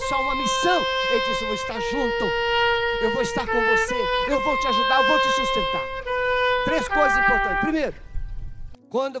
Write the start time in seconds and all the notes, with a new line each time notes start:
0.00 C5
1.75 A#4
3.46 A4
3.87 B4
4.31 C5
6.05 B4
6.89 G4